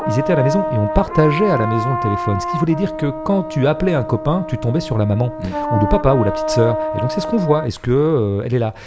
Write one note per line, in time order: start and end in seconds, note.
0.00 1.08 D#4
1.09 2.68 F4
2.68 5.50 D#4
5.50 6.04 D4
6.07 7.70 D#4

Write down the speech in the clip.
Ils étaient à la maison et on partageait à la maison le téléphone. Ce qui voulait dire que quand tu appelais un copain, tu tombais sur la maman Mm. ou le papa ou la petite sœur. Et donc c'est ce qu'on voit. Est-ce que euh, elle est là?